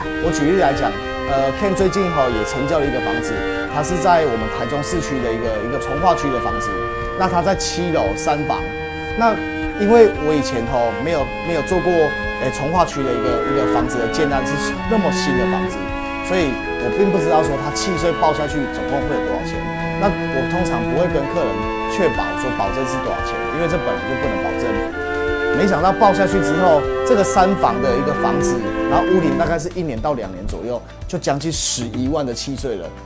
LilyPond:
<<
  \new Staff \with { instrumentName = "oboe" } { \time 4/4 \tempo 4 = 65 dis''2 f''4 g''8 f''8 | dis''2 d''2 | g''1 | gis''2 e''4 fis''8 gis''8 |
a''4 gis''2 fis''4~ | fis''4 gis''2 a''4~ | a''4 g''2 f''4 | g''8 f''8 e''4 d''4 c''4 | }
  \new Staff \with { instrumentName = "viola" } { \time 4/4 ais'4 c''4 d''8 c''8 ais'4 | c''2 ais'2~ | ais'2. c''4~ | c''2 gis'4 cis''4~ |
cis''2 gis'4 cis''4 | b'2. cis''4 | d''2 c''8 ais'8 a'4 | g'2~ g'8 f'8 e'4 | }
  \new Staff \with { instrumentName = "cello" } { \time 4/4 g'4. gis'4. g'4~ | g'4 f'2. | dis'1~ | dis'2 e'8 dis'8 cis'4 |
fis'4 e'2. | dis'4 e'2. | f'2 e'4 f'4 | d'4 c'4 b4 c'8 e'8 | }
  \new Staff \with { instrumentName = "cello" } { \time 4/4 dis'8 d'8 c'4 ais4 dis'8 d'8 | c'8 ais8 a4 ais4 ais,4 | dis2 dis'8 d'8 c'8 ais8 | gis2 cis'8 b8 a8 gis8 |
fis4 cis'4 b4 a4 | b4 e2 a4 | d'8 c'8 ais8 b8 c'4 d'4 | b4 c'4 g4 a8 g8 | }
>>